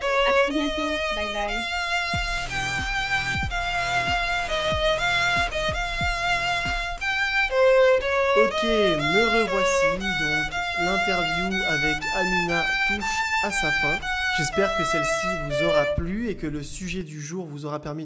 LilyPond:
\new Staff \with { instrumentName = "violin" } { \time 4/4 \tempo 4 = 120 cis''4 dis''2 f''4~ | f''4 g''2 f''4~ | f''4 dis''4 f''4 dis''8 f''8~ | f''2 g''4 c''4 |
cis''4 dis''4 f''4 cis''4 | fis''4 f''2 fis''4 | a''4 g''4 a''4 g''4 | fis''4 e''2 d''4 | }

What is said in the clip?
À très bientôt. Bye bye. Ok, me revoici. Donc, l'interview avec Amina touche à sa fin. J'espère que celle-ci vous aura plu et que le sujet du jour vous aura permis